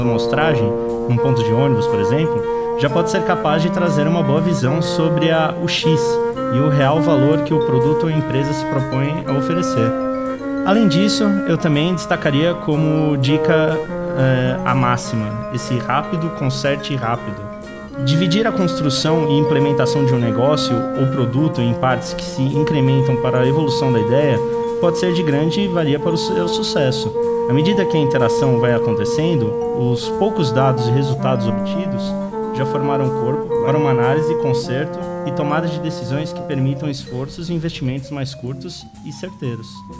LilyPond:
\new Staff \with { instrumentName = "bassoon" } { \time 4/4 \tempo 4 = 52 ais,4 ais4. a8 g4 | f4 ais8 c'8 d'8 ais8 dis'4 | c'4 cis'4 gis4 cis8 dis8 | f8 fis8 gis2~ gis8 cis'8 |
c'8 ais4 c'4 f4 ais8~ | ais2~ ais8 a4 ais8~ | ais2 a4 g4 | a4 ais4 f2 | }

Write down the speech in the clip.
amostragem, num ponto de ônibus, por exemplo, já pode ser capaz de trazer uma boa visão sobre a, o X e o real valor que o produto ou empresa se propõe a oferecer. Além disso, eu também destacaria como dica uh, a máxima, esse rápido conserte rápido. Dividir a construção e implementação de um negócio ou produto em partes que se incrementam para a evolução da ideia pode ser de grande valia para o seu sucesso. À medida que a interação vai acontecendo, os poucos dados e resultados obtidos já formaram corpo para uma análise, conserto e tomada de decisões que permitam esforços e investimentos mais curtos e certeiros.